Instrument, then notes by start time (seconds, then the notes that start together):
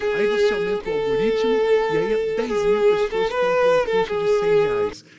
violin
0.00 G#4
0.84 A4
2.48 G#4
3.10 A4
3.30 B4
3.86 A4
4.08 G#4